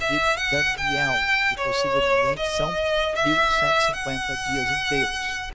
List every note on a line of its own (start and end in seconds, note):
0.00 0.37 E5
0.37 0.76 F#5
0.77 1.56 G5
1.57 2.36 C#5
2.36 3.15 D#5
3.15 3.93 E5
3.93 5.51 F#5